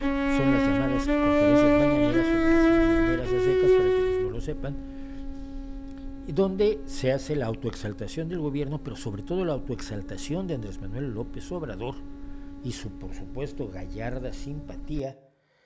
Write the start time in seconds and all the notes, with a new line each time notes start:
0.01 C#4
1.06 D4
2.12 E4
3.25 F#4
4.29 C#4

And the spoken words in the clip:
son las llamadas conferencias mañaneras o las mañaneras a secas, para quienes no lo sepan, donde se hace la autoexaltación del gobierno, pero sobre todo la autoexaltación de Andrés Manuel López Obrador y su, por supuesto, gallarda simpatía